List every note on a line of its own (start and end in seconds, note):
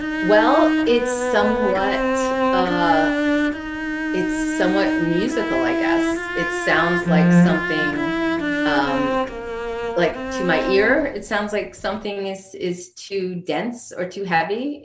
0.00 0.87 D#4
0.87 1.75 B3
1.78 2.66 C4
2.68 3.53 D4
3.53 5.29 D#4
5.29 6.16 E4
6.16 7.04 F4
7.05 7.49 F3
7.50 7.95 F4
7.96 8.39 E4
8.39 8.83 D4
8.83 9.27 C4
9.28 10.14 A#3
10.14 11.02 C4